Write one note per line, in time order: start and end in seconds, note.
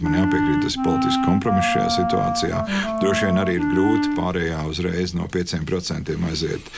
0.00 0.71 D4
0.72 1.42 C4
1.42 2.48 A#3
2.48 2.66 A3
2.66 2.81 G3
2.81 3.53 A3
3.55 4.27 D4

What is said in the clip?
Man jāpiekrīt, tas ir politisks kompromiss šajā situācijā. Droši vien arī ir grūti grūti pārējā uzreiz no 5% aiziet.